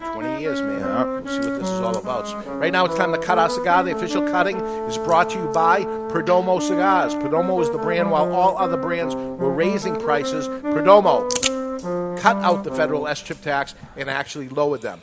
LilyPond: \new Staff \with { instrumentName = "bassoon" } { \time 4/4 \tempo 4 = 147 e'8 dis'8 cis'4 c'4 cis'4 | fis4 gis4 cis4 e4 | a8 b8 cis'8 a8 d'4 a4~ | a1 |
d'2 c'8 ais8 a8 g8 | f4 c'4 c4 f8 g8 | a8 ais8 c'4 d'4 b4 | c'4 f4 g4 c4 | }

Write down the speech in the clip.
20 years, man. Yeah. We'll see what this is all about. So right now, it's time to cut our cigar. The official cutting is brought to you by Perdomo Cigars. Perdomo is the brand, while all other brands were raising prices. Perdomo cut out the federal SCHIP tax and actually lowered them.